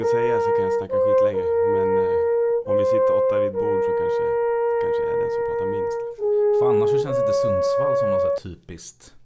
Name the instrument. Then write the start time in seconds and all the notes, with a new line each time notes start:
horn
0.00 A#4
0.89 C5
1.33 A#4
2.65 C5
3.54 A#4
6.18 G#4
7.06 C#5